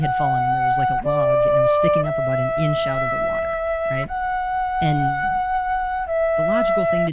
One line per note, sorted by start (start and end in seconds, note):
0.00 1.02 F#5
1.04 2.02 D5
2.02 4.06 E5
4.07 6.06 F#5
6.06 7.08 E5